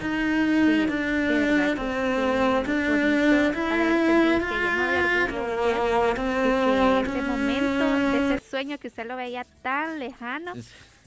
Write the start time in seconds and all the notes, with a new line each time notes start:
0.00 D#4
0.88 D4
1.76 C4
2.65 D4
3.53 E4
4.40 F4
5.29 A#3
6.16 C4
7.05 C#4